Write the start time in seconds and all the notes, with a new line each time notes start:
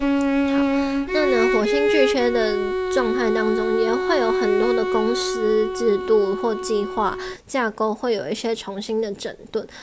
0.00 C#4
1.07 F#4
1.62 G#4
2.17 F#4